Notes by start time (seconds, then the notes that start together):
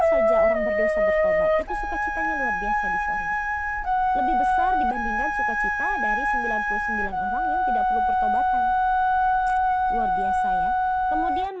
0.00 E5
0.54 D#5
1.67 G#5
3.84 F#5
4.91 G#5
7.10 F#5